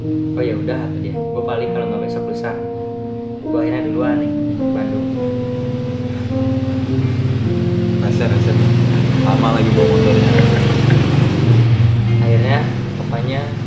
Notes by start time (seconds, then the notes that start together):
0.00 D#3
1.13 A#3
3.45 D#4
4.00 D4
4.58 C4
5.15 B3
6.29 C4
6.86 C3
7.44 F3
9.14 C4
9.72 A3
10.28 A#3
10.86 F3
11.44 A#2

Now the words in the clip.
oh ya udah kata dia. Gue paling kalau nggak besok lusa. Gue akhirnya duluan nih ke Bandung. Reset reset. Lama lagi bawa motornya. Akhirnya pokoknya